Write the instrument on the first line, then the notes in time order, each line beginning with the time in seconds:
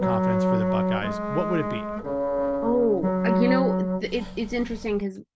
bassoon
0.00 F#3
1.01 G#3
2.03 C#3
3.01 F#3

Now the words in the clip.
confidence for the Buckeyes, what would it be? Oh, you know, it, it's interesting because